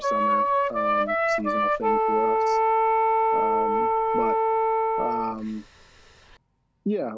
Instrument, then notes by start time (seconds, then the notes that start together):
saxophone
0.00 C#5
0.72 D5
1.06 E5
1.43 D5
1.80 A4